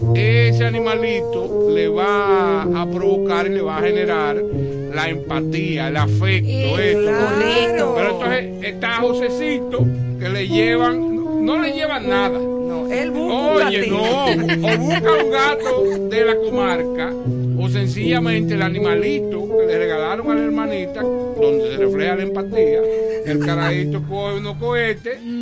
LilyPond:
\new Staff \with { instrumentName = "tuba" } { \time 4/4 \tempo 4 = 80 ais,4 ais4 gis4 g8 f8 | g4 gis4 cis4 dis4 | gis,4 gis4 ais4 fis4 | b4 b,4 e'4 dis'8 cis'8 |
b2 g8 fis8 e4 | a4 g8 a8 b4 b,4 | e4 gis4 a4 d'8 cis'8 | b8 a8 g4 a4 d4 | }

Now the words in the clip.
Ese animalito le va a provocar y le va a generar la empatía, el afecto, Eh, esto. claro. Correcto. Pero entonces está Josecito que le llevan, no, no le llevan nada. No, él busca un Oye, gatito. no, o busca un gato de la comarca, o sencillamente el animalito que le regalaron a la hermanita, donde se refleja la empatía. El carajito coge unos cohetes,